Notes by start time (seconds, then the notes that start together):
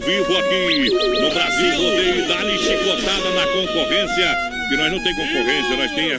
0.00 C#5
0.91 D#5
1.33 F5
1.80 D#5
2.03 F5
2.16 F#5
2.25 D#5
3.18 C#5
3.64 D#5
4.06 F5
4.50 F#5
4.95 G#5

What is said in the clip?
vivo aqui no Brasil Rodeio. Dá-lhe chicotada na concorrência. Porque nós não tem concorrência, nós tem